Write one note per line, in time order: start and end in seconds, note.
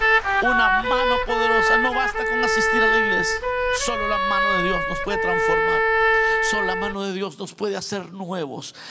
0.00 0.20 A4
0.24 0.43 G4
0.43 0.83 F#4
0.83 1.25 B4
1.28 1.91 A4
1.91 2.12 G#4
2.14 3.40 A4
3.42 3.79 B4
3.79 5.06 C#5
5.08 6.94 A4